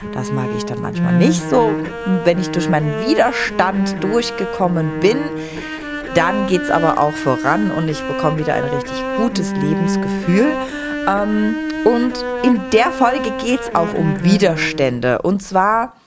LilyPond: \new Staff \with { instrumentName = "cello" } { \time 4/4 \tempo 4 = 129 gis2 f4 dis4 | ais4 dis4 a4 ais8 gis8 | g8 dis8 ais4 dis2 | dis'8 d'8 c'4 d'4 dis'4~ |
dis'4 c'4 b4 c'4 | g2 c'4 d'4 | dis'2 b4 c'4~ | c'4 ais8 gis8 g8 f8 dis4 | }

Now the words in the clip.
das mag ich dann manchmal nicht so. Wenn ich durch meinen Widerstand durchgekommen bin, dann geht's aber auch voran und ich bekomme wieder ein richtig gutes Lebensgefühl. Ähm, und in der Folge geht's auch um Widerstände. Und zwar